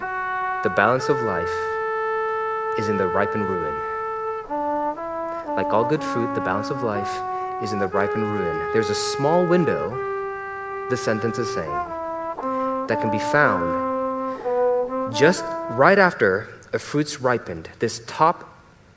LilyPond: \new Staff \with { instrumentName = "trombone" } { \time 4/4 \tempo 4 = 121 fis'2 a'2~ | a'1~ | a'4 d'4 e'4 d'4 | cis'2 fis'2 |
gis'1 | g'2.~ g'8 f'8 | e'4 c'4 d'4 c'4~ | c'4 b4 c'8 d'8 e'4 | }